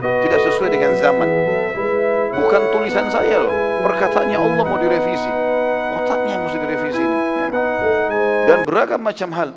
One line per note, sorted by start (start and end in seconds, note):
0.00 0.29 B3
0.00 0.59 F#4
0.00 1.18 B4
0.00 0.59 D#5
0.31 0.60 A3
0.59 0.88 G#3
0.59 1.74 B3
0.59 2.32 E5
0.88 1.17 F#3
1.17 1.45 E3
1.17 1.45 G#4
1.45 1.74 F#3
1.45 1.74 A4
1.74 2.33 G#3
1.74 2.89 E4
1.74 2.30 B4
2.30 2.87 A3
2.30 2.88 C#5
2.30 3.48 F#5
2.87 3.16 B3
2.87 3.46 D#4
2.87 8.10 B4
3.19 3.47 A3
3.46 3.76 G#3
3.46 4.60 E4
3.46 4.63 G#5
3.76 4.04 F#3
4.04 4.33 G#3
4.34 4.63 E3
4.60 6.94 B3
4.60 6.91 D#4
4.60 6.92 F#5
6.92 7.50 E4
6.92 7.50 G#5
7.50 7.79 B3
7.50 8.65 D#4
7.50 8.10 F#5
7.81 8.07 A3
8.07 8.65 G#3
8.07 8.65 C5
8.07 8.65 G#5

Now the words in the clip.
Tidak sesuai dengan zaman. Bukan tulisan saya loh. Perkataannya Allah mau direvisi. Otaknya yang mesti direvisi ini. Ya kan? Dan beragam macam hal.